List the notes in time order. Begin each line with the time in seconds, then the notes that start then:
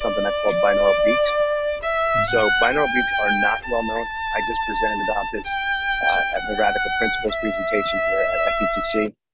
0.00 D5
1.82 E5
2.27 F#5
2.70 G5
3.62 A5
5.43 G5
6.36 F#5
7.28 E5